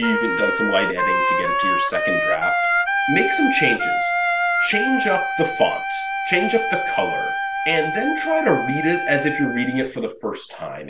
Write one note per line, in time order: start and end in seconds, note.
0.01 0.96 A#4
0.97 1.43 C5
1.43 1.90 C#5
1.91 2.39 D#5
2.40 2.86 F5
2.86 3.79 G5
3.79 4.71 F5
4.71 9.91 G5